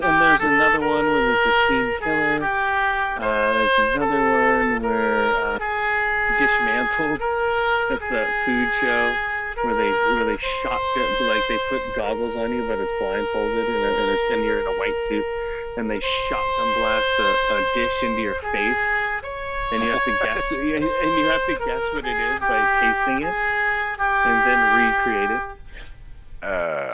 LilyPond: \new Staff \with { instrumentName = "oboe" } { \time 4/4 \tempo 4 = 75 g'8 a'8 ais'4. gis'8 g'4 | c''4 a'4 ais'4 gis'4~ | gis'4 ais'4 gis'2 | ais'4 c''2 ais'4~ |
ais'1 | c''2. gis'4 | cis''2 c''4 ais'8 gis'8 | g'4 gis'4 g'2 | }